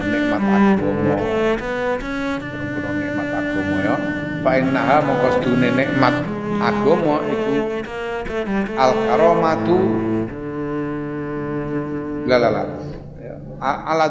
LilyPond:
\new Staff \with { instrumentName = "cello" } { \time 4/4 \tempo 4 = 149 d'4 g4 d4 a4 | b4 cis'4 d'2~ | d'2.~ d'8 cis'8~ | cis'8 b4 cis'4 d'4 gis8~ |
gis4. a2 ais8~ | ais8 a8 g8 a2 a,8~ | a,4. d2~ d8~ | d1 | }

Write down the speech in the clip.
nikmat agama. Mengkono-mengkono nikmat agama ya. Fa innaha mongko sedune nikmat agama iku al karamatu la la la. Ya. Ala